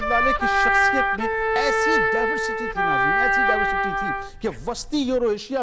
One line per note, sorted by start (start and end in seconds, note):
0.00 0.39 D5
0.39 1.18 G4
1.18 2.75 A4
2.75 4.32 G4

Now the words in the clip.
اللہ علیہ کی شخصیت میں ایسی ڈائیورسٹی تھی ناظرین، ایسی ڈائیورسٹی تھی کہ وسطی یورو ایشیا